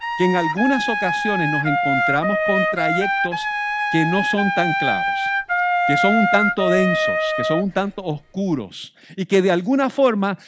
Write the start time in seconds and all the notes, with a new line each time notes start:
0.00 A#5
0.56 G#5
1.64 F5
2.21 D#5
2.76 F5
3.00 G5
3.30 G#5
4.36 G5
5.48 F5
6.57 D#5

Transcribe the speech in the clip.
que en algunas ocasiones nos encontramos con trayectos que no son tan claros que son un tanto densos, que son un tanto oscuros y que de alguna forma